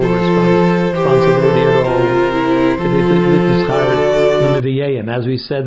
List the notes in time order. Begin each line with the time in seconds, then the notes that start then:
0.00 F3 F4 A4 C5
0.91 E3 G4
1.41 A4
1.84 C3 F4 A#4
2.32 E4
2.77 F3 F4 A4
3.67 D3 F#4 D5